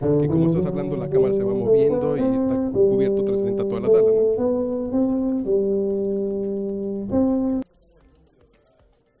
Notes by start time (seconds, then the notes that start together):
0.01 D3
0.28 E3
0.55 F#3
1.10 G3
1.64 A3
1.89 B3
2.18 C4
2.73 G3
3.84 A3
4.37 B3
4.92 C4
5.44 G3
7.11 C4